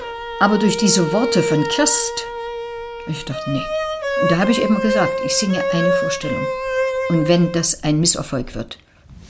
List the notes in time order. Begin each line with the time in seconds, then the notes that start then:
0.00 A#4
3.31 D#5
4.02 C#5
4.40 C5
5.49 C#5
6.21 C5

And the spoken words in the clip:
Aber durch diese Worte von Kirst, ich dachte, nee. Und da habe ich eben gesagt, ich singe eine Vorstellung. Und wenn das ein Misserfolg wird,